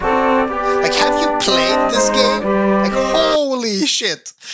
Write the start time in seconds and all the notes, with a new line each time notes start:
0.00 C4 F#4 A4 D5
0.47 B3 G4
0.96 D4
1.46 C4 D#5
1.67 D4
1.93 G#3 D#4 C5
2.39 G3 G4 B4 D5
2.91 C4 C5 D#5
3.15 A#3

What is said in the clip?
like, have you played this game? Like, holy shit.